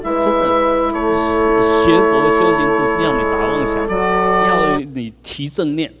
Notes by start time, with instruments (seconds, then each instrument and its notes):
0.00 bassoon G#3, saxophone E4, horn B4, oboe E5
0.91 bassoon A3, horn A4, oboe C#5
2.97 bassoon G#3
3.88 bassoon F#3, saxophone F#4, oboe D5